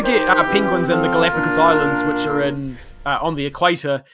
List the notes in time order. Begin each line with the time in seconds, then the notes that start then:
0.00 D#3 G4 C5
0.07 D#4
0.44 E3 C#4 G4
0.67 C4
0.87 F3 F4 A4
1.30 A#2 D4 A#4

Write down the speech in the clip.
get uh, penguins in the Galapagos Islands, which are in uh, on the equator,